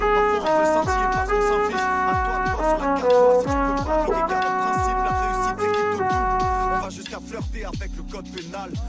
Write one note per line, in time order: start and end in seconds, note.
0.00 0.41 G#4
0.43 0.86 D#4
0.86 1.28 F#4
1.28 1.71 G#4
1.72 2.57 F#4
2.58 2.80 D#4
2.80 3.01 C#4
3.01 3.44 B3
3.44 3.86 C#4
3.86 4.08 D#4
4.09 4.28 E4
4.28 5.57 F#4
5.57 5.98 G#4
5.98 6.84 F#4